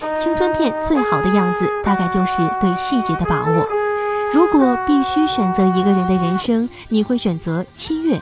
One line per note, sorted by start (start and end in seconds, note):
0.02 0.94 D#4
0.96 1.85 G#4
1.85 3.23 F#4
3.24 3.44 G#4
3.44 3.67 A4
3.69 4.59 G#4
4.59 6.44 F#4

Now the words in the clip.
青春片最好的样子大概就是对细节的把握。如果必须选择一个人的人生，你会选择七月？